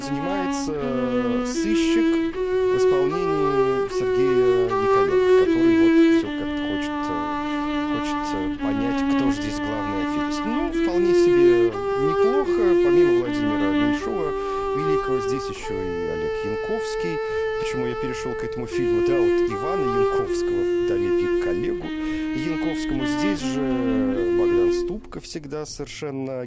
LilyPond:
\new Staff \with { instrumentName = "viola" } { \time 4/4 \tempo 4 = 77 cis'4 b4 e'4 fis'4 | g'4 fis'4 g'8 fis'8 e'4 | d'2. cis'4 | d'4.~ d'16 e'16 f'4 g'4 |
f'4 d'4 g'2 | a'1 | f'4 g'4 f'2 | dis'4. d'8 c'4 f'4 | }